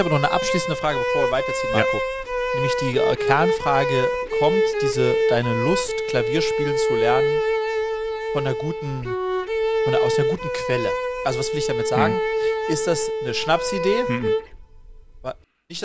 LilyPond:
\new Staff \with { instrumentName = "violin" } { \time 4/4 \tempo 4 = 133 c''2 b'4 c''4~ | c''4 b'4. a'8 gis'8 a'8 | b'4. a'4 gis'8 a'4 | b'4 a'2.~ |
a'1 | fis'4 a'2 b'4~ | b'4 a'2.~ | a'2 b'4. a'8 | }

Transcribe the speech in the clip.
aber noch eine abschließende Frage, bevor wir weiterziehen, Ja. Marco. Nämlich die äh, Kernfrage: Kommt diese deine Lust, Klavierspielen zu lernen, von einer guten, von einer, aus einer guten Quelle? Also, was will ich damit sagen? Ist das eine Schnapsidee? Mhm. Nicht,